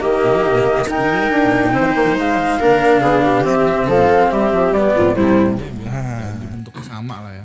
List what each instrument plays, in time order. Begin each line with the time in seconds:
0.00 bassoon D#3, cello A#3, viola G4, flute D#5
0.86 bassoon D#4, cello D#4, viola A#4, flute G5
1.30 bassoon D4
1.72 bassoon C4, viola C5
1.95 bassoon A#3
2.17 bassoon G#3, flute F5
2.59 bassoon A#3, cello D4, viola A#4
3.01 bassoon B3, viola G#4
3.24 viola G4
3.43 bassoon C4, cello C4, flute E5
3.86 bassoon F3, viola A4, flute F5
4.30 bassoon G3, viola G4, flute E5
4.52 bassoon F3
4.71 bassoon G3, cello B3, flute D5
4.95 bassoon F2, viola F4
5.15 bassoon C3, cello G3, viola E4, flute C5